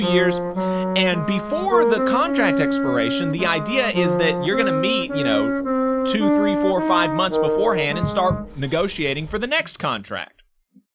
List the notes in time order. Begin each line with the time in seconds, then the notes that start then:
0.00 F3
0.54 F#3
1.11 G#3
1.69 A#3
1.95 C4
2.22 C#4
3.37 G#3
3.92 F3
4.50 C4
5.08 C#4
5.63 C4
6.18 D4
6.76 D#4
7.29 D#3
7.89 G#3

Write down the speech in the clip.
years. And before the contract expiration, the idea is that you're going to meet, you know, two, three, four, five months beforehand and start negotiating for the next contract.